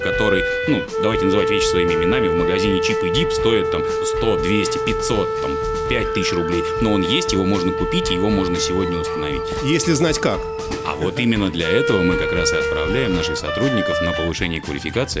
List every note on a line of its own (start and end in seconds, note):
0.00 0.89 B4
0.89 11.62 A4
11.62 13.41 A#4
13.46 14.30 D5